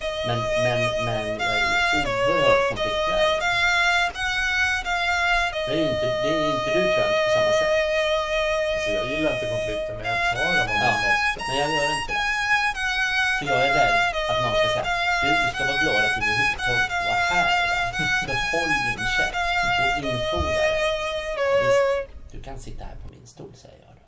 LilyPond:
\new Staff \with { instrumentName = "violin" } { \time 4/4 \tempo 4 = 87 dis''2 f''4 cis''4 | dis''4 f''4 fis''4 f''4 | dis''1~ | dis''2~ dis''8 f''8 fis''8 gis''8~ |
gis''8 ais''4 gis''4 fis''4 f''8~ | f''8 dis''4 f''4 fis''4 gis''8 | fis''8 f''4. fis''8 gis''4 fis''8 | f''4 dis''2 cis''4 | }